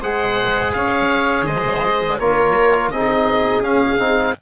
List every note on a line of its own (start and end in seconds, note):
0.00 0.74 G#3
0.00 2.19 G#4
0.00 0.72 C5
0.00 0.72 F#5
0.72 1.46 C#4
0.72 1.47 C#5
0.72 1.45 F5
1.45 2.19 G#3
1.45 2.19 C5
1.45 2.18 D#5
2.18 2.91 A#3
2.18 2.93 F4
2.18 2.92 A#4
2.18 2.90 C#5
2.90 3.60 C4
2.90 3.63 D#4
2.90 4.35 G#4
2.90 3.62 D#5
3.60 3.96 C#4
3.60 3.98 C#4
3.60 4.35 F5
3.98 4.35 C4
3.98 4.34 D#4